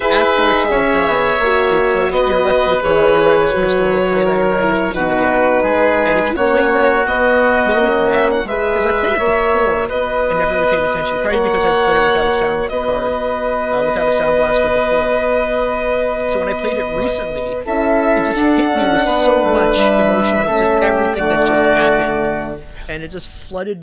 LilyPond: <<
  \new Staff \with { instrumentName = "violin" } { \time 4/4 \tempo 4 = 85 e''2. dis''4 | cis''2. b'4~ | b'4 cis''4 dis''4. e''16 fis''16 | e''2 dis''2 |
fis''2 dis''2~ | dis''1~ | dis''4 e''4 fis''2 | e''2 d''2 | }
  \new Staff \with { instrumentName = "oboe" } { \time 4/4 b'4 cis''2 b'4~ | b'2 ais'4 fis'4 | gis'4 fis'2. | b'4 cis''4 b'2 |
cis''2 b'2~ | b'1~ | b'4 a'2 b'4~ | b'4 a'8 g'8 fis'2 | }
  \new Staff \with { instrumentName = "horn" } { \time 4/4 gis'2 fis'2 | gis'4 fis'4. e'8 dis'4~ | dis'4 cis'4 b4 cis'4 | gis'4 fis'2.~ |
fis'1~ | fis'1~ | fis'4 e'4 d'2~ | d'4 cis'4 a2 | }
  \new Staff \with { instrumentName = "bassoon" } { \time 4/4 e'8 dis'8 cis'8 b8 ais4 b4 | e4 fis2 b,4 | gis4 ais4 b4 ais4 | gis4 ais4 b2 |
ais2 b2~ | b1~ | b4 cis'4 d'8 cis'8 b8 a8 | g4 a4 d2 | }
>>